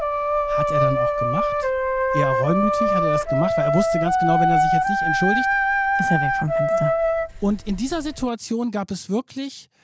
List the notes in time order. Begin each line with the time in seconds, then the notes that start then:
0.00 D5
1.63 C5
2.43 D5
3.26 E5
4.05 F#5
4.83 G5
6.47 E5